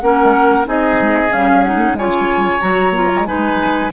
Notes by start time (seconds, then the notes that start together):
0.00 A#3 C#4 A#4 F#5
0.64 C4 D#4 G#4 D#5
1.29 C#4 F5
1.62 D#4 F#5
1.96 C#3 F4 C#5 G#5
2.60 F#3 F#4 A#5
2.94 F4
3.25 G#3 D#4 B4 G#5